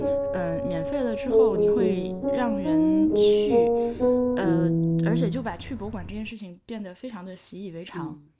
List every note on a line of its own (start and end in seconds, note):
0.00 1.30 C#4
1.30 1.52 A3
1.53 1.75 G#3
1.78 2.22 F#3
2.22 2.64 C#4
2.64 3.08 D#4
3.11 3.50 G#3
3.50 3.94 A#3
3.99 4.42 B3
4.42 5.30 E3